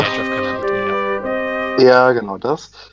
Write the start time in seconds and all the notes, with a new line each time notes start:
0.00 C4 G4 C5 D#5
0.60 G3 D5
0.91 B4
1.21 C4 C5 D#5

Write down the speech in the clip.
Age of Calamity, ja. Ja, genau das.